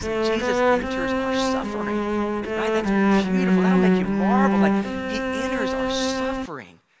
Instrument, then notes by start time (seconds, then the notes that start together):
cello
0.01 A3
0.40 B3
0.82 C4
1.63 G#3
2.45 A3
2.84 G3
3.22 F#3
4.05 G3
4.84 C4